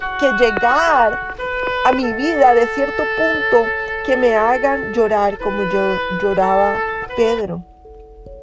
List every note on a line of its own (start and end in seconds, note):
0.00 1.35 F#4
1.38 2.02 B4
2.02 5.39 A4
5.40 6.40 B4
6.40 7.07 A4
7.09 7.41 B4